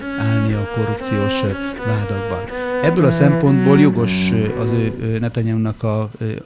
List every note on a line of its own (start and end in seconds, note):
0.00 0.49 C#4
0.52 0.99 A#3
0.99 1.48 C4
1.51 1.76 C#4
1.77 1.98 B3
1.98 2.47 A#3
2.49 2.97 B3
2.97 3.44 E3
3.44 3.94 F#3
3.96 4.45 F#2
4.47 4.96 B2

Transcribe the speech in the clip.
állni a korrupciós vádakban. Ebből a szempontból jogos az ő Netanyahu-nak a,